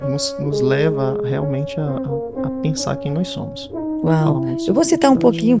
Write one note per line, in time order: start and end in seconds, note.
0.00 0.45 C#4
0.49 1.38 G#3
1.38 1.85 C#4
1.86 2.08 C4
2.08 2.31 A#3
2.35 2.76 C4
2.76 3.69 C#4
3.73 4.19 D#4
4.19 5.12 E4
5.13 5.59 E3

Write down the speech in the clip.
nos, nos leva realmente a, a, a pensar quem nós somos. Uau. Eu vou citar um pouquinho o